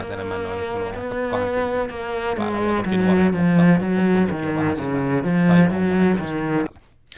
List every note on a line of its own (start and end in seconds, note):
0.00 0.94 A#3
0.94 1.89 B3
1.89 2.36 A#3
2.36 2.84 G#3
2.85 3.33 F#3
3.33 3.80 F3
3.80 4.28 F#3
4.30 4.77 D#3
4.77 5.23 C#3
5.23 5.70 F3
5.70 6.18 F#3
6.18 6.66 D#3